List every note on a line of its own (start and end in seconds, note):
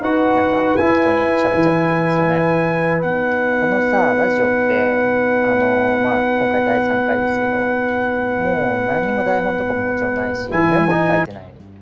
0.00 0.75 D#4
0.00 0.78 F#4
0.00 11.25 B4
0.00 0.76 F#5
0.76 1.52 E4
0.76 3.02 E4
0.76 3.01 G#5
1.54 3.03 E3
3.02 10.51 B3
3.02 10.50 D#4
3.02 10.51 F#5
10.50 11.26 E3
10.50 10.88 E4
10.50 11.26 G#5
10.90 11.26 D#4